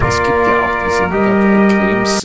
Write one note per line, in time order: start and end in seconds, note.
0.00 1.10 A#3
0.00 1.10 F4
0.00 2.20 A#4
0.00 1.10 D5
1.10 2.20 G3
1.10 2.20 G4
1.10 2.20 D#5